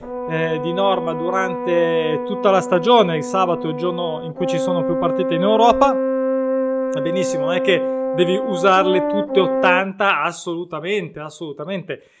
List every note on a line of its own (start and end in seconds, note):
0.01 4.35 B3
4.35 8.71 C4
8.75 9.27 D4
9.27 9.82 C4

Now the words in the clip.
eh, di norma durante tutta la stagione, il sabato è il giorno in cui ci sono più partite in Europa. benissimo, non è che devi usarle tutte 80, assolutamente, assolutamente.